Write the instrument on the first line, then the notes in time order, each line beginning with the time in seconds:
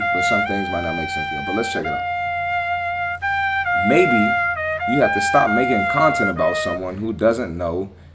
trumpet
0.00 F5
0.45 G5
1.83 F5
3.20 G5
3.65 F5
4.56 D#5
4.79 F5
5.01 G5
5.46 F5
6.36 D#5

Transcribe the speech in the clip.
But some things might not make sense. But let's check it out. Maybe you have to stop making content about someone who doesn't know